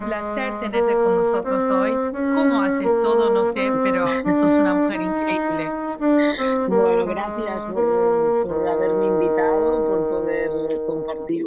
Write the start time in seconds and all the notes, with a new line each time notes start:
0.00 G#3
0.72 A#3
1.43 C4
2.12 C#4
2.83 A#3
3.54 C4
4.23 D4
4.92 D#4
5.99 D4
6.37 C4
6.69 A#3
7.04 G#3
7.74 A#3
8.48 D#3